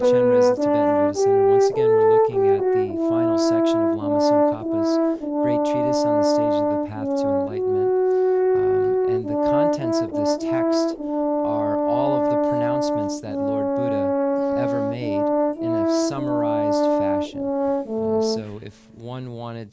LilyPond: \new Staff \with { instrumentName = "horn" } { \time 4/4 \tempo 4 = 104 b4 d'4 g'4 a'4 | g'8 fis'8 e'2 d'4 | e'4 d'2. | cis'4 fis'2. |
d'4 e'8 d'8 e'4 d'4~ | d'2. cis'4~ | cis'2 d'4 e'4 | d'2 cis'4 a4 | }